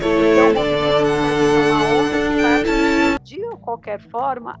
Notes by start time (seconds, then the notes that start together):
0.00 A3 E4 A4 C#5
0.55 D3 D4 D5
1.04 F#5
2.11 D4
2.37 G5
2.63 C#4 E4 A5